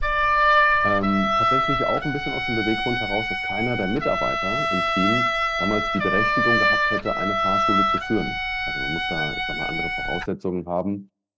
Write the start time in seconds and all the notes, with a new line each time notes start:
0.01 D5
1.02 E5
2.01 F#5
4.00 E5
5.99 D5
7.05 E5
8.00 F#5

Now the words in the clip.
Ähm, tatsächlich auch ein bisschen aus dem Beweggrund heraus, dass keiner der Mitarbeiter im Team damals die Berechtigung gehabt hätte, eine Fahrschule zu führen. Also man muss da, ich sag mal, andere Voraussetzungen haben,